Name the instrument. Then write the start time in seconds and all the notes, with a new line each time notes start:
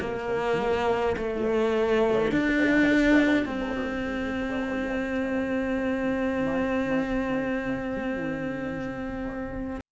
cello
0.00 A#3
1.17 A3
2.31 D4
3.45 C4